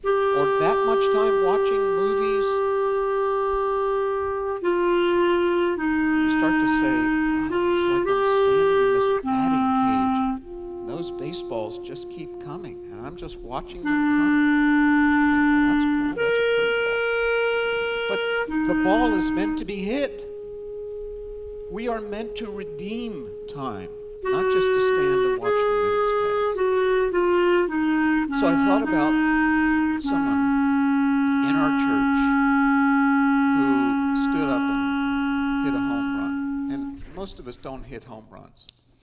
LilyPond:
\new Staff \with { instrumentName = "clarinet" } { \time 4/4 \tempo 4 = 52 g'1 | f'4 dis'4. f'8 g'4 | c'4 f'2. | d'2 ais'2 |
dis'4 gis'2.~ | gis'4 fis'4 gis'4 fis'8 f'8 | dis'8 cis'8 dis'4 cis'2~ | cis'1 | }